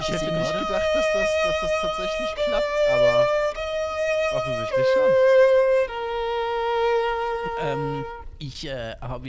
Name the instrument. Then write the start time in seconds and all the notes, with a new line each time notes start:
violin
0.00 D#5
2.36 D5
3.55 D#5
4.71 C5
5.87 A#4